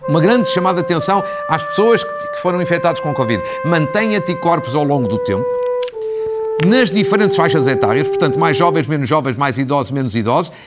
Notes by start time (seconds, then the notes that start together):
0.01 C5
0.98 D5
2.45 C5
4.93 B4
5.92 A4
6.88 G4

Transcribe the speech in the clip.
Uma grande chamada de atenção às pessoas que, que foram infectadas com Covid. Mantém anticorpos ao longo do tempo, nas diferentes faixas etárias, portanto, mais jovens, menos jovens, mais idosos, menos idosos,